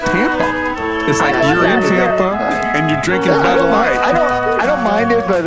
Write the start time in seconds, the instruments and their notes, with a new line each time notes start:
0.00 bassoon B3, clarinet D#4, oboe F#4, flute B4
0.37 oboe G#4
0.74 bassoon A3, clarinet E4, oboe A4, flute C#5
1.53 bassoon F#3, clarinet F#4, flute D#5
2.29 bassoon G#3, clarinet B3, oboe G#4, flute E5
3.06 bassoon A#3, clarinet C#4, oboe F#4, flute C#5
3.83 bassoon B3, clarinet B3, flute D#5
4.60 bassoon F#3, clarinet A#3, flute C#5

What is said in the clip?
Tampa. It's like you're in. Tampa and you're drinking Bud Light. I don't. I don't mind it, but